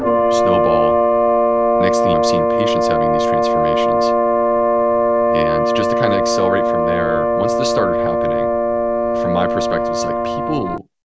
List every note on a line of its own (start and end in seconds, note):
0.00 10.78 A#3
0.00 10.78 F4
0.00 10.78 D5
0.00 10.78 A#5